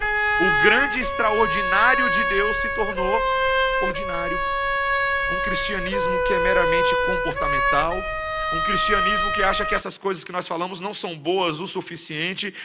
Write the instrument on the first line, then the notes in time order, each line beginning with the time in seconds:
oboe
0.00 G#4
1.01 C#5
2.95 C5
3.93 C#5
5.92 B4
7.35 C#5
7.90 D#5